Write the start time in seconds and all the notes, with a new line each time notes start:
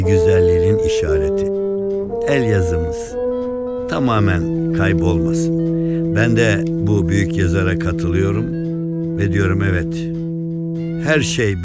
0.02 A3
1.05 G3
2.09 A#3
3.10 B3
4.14 E3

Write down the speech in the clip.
güzelliğin işareti. El yazımız tamamen kaybolmasın. Ben de bu büyük yazara katılıyorum ve diyorum evet. Her şey